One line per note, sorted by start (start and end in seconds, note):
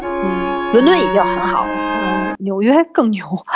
0.00 0.79 C#3
0.00 0.79 F4
0.00 1.55 C#5
0.00 0.79 G#5
0.79 1.58 F#3
0.79 1.16 F#4
0.79 1.58 A#5
1.16 1.56 F4
1.55 2.35 G#3
1.55 2.35 D#4
1.55 2.34 C5
1.55 2.35 G#5